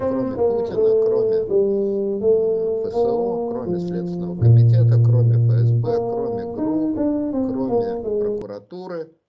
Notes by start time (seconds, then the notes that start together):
0.00 C4
0.36 A#3
0.75 A3
1.49 G3
2.20 A3
2.92 A#3
3.65 F3
4.39 A#2
5.85 A#3
6.57 D#4
6.96 D4
7.32 C4
7.68 A#3
8.03 G#3